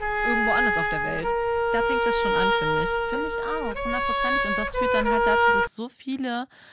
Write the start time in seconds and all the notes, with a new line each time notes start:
0.00 G#4
1.23 A#4
3.75 C#5
4.73 B4
5.04 A#4